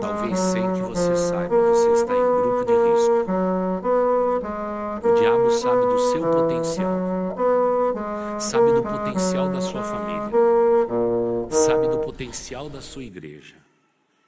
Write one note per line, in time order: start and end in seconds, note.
0.00 0.29 G#3
0.29 0.88 F#3
0.93 1.49 F3
1.49 2.06 A#3
2.06 2.65 B3
2.65 3.24 A#3
3.26 3.81 F#3
3.81 4.40 B3
4.42 5.01 G#3
5.02 5.60 A#3
5.60 6.19 B3
6.19 6.75 E3
6.75 7.34 F#3
7.36 7.93 B3
7.93 8.52 G#3
8.52 8.81 A#3
8.83 9.13 G#3
9.14 9.72 F#3
9.72 10.30 G#3
10.30 10.87 A#3
10.87 11.46 A#2
11.50 12.09 D#3